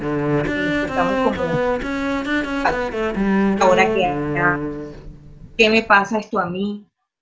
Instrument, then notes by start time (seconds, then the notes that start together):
cello
0.00 D3
0.47 D4
0.88 C4
1.36 B3
1.82 C#4
2.25 D4
2.44 C#4
2.70 B3
2.92 A3
3.15 G3
3.58 A3
4.02 D3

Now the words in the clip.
en los que estamos como ahora que qué me pasa esto a mí